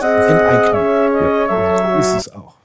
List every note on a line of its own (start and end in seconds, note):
0.00 0.74 C4
0.00 1.49 G#4
0.00 0.72 D#5
0.00 0.72 F#5
0.72 1.48 C#4
0.72 2.21 C#5
0.72 1.09 E5
1.12 1.47 D#5
1.47 2.22 F#3
1.47 1.84 A4
1.47 2.21 E5
1.84 2.21 F#4